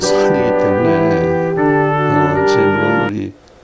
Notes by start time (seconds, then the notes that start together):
0.00 G3 B3 D4 G4
0.37 F#3
0.78 E3 E4
1.17 G4
1.56 D3 D4 A4
1.95 F#4
2.32 G3 G4 A#4
2.74 F4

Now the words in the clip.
산이기 때문에 어 이제 물론 우리